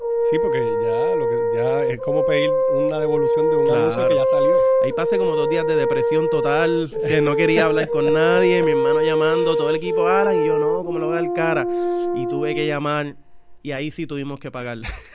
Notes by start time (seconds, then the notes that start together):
0.00 A#4
1.98 C5
2.95 A#4
3.93 C5
4.90 A#4
6.92 A4
7.87 A#4
9.82 A4
10.83 F4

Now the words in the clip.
Sí, porque ya lo que ya es como pedir una devolución de un Claro. anuncio que ya salió. Ahí pasé como dos días de depresión total, que no quería hablar con nadie, mi hermano llamando, todo el equipo, Alan, y yo, no, ¿cómo lo voy a dar cara? Y tuve que llamar, y ahí sí tuvimos que pagarle.